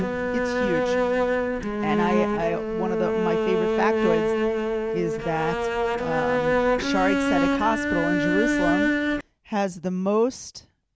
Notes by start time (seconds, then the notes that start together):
0.00 B3
1.62 G#3
2.40 A3
5.19 A#3
5.98 B3
6.81 C#4
7.59 D4